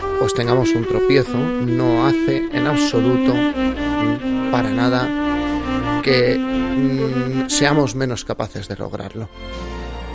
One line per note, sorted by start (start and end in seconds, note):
0.00 0.42 G4
0.44 0.61 F#4
0.61 0.82 E4
0.83 1.25 F#4
1.25 1.67 B3
1.67 2.51 E4
2.51 2.91 D4
2.91 3.32 C4
3.32 3.52 D4
3.52 3.73 C4
3.76 4.18 D4
4.20 5.00 C4
5.00 5.62 D4
5.64 5.83 C4
5.83 6.04 D4
6.05 6.24 B3
6.24 6.97 C4
6.98 7.09 A3
7.10 7.31 B3
7.31 7.50 C4
7.50 7.91 D4